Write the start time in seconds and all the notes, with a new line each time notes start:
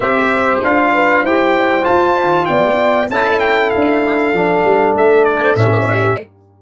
0.00 C4 G4 C5 E5
0.63 D4 F4 F5
0.93 B4
1.22 E4 G4 C5 G5
1.82 F4 A5
2.45 B3 D5 G5
3.09 C#4 E4 A4 A5
3.39 G5
3.69 D4 F5
4.33 F3 D4
4.64 G3
4.93 A3 E5
5.24 D5
5.55 A2 C#4 E5
5.90 G4